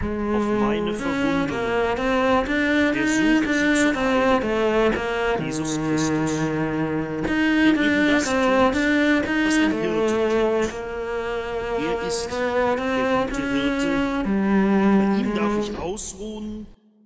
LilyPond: \new Staff \with { instrumentName = "cello" } { \time 4/4 \tempo 4 = 122 gis2 cis'4 ais4 | c'4 d'4 dis'4 d'4 | c'4 a4 ais4 dis4~ | dis2~ dis8. dis'4 d'16~ |
d'8. c'4 d'4 dis'4 a16~ | a4.~ a16 ais2~ ais16~ | ais4 b4 c'4 cis'4~ | cis'4 g2 gis4 | }